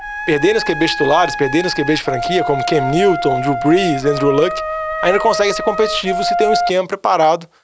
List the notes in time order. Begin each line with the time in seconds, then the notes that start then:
0.00 G#5
2.04 F5
4.02 D#5
6.04 F5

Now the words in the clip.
perderem os QBs titulares, perderem os QBs de franquia, como Cam Newton, Drew Brees, Andrew Luck, ainda conseguem ser competitivos se tem um esquema preparado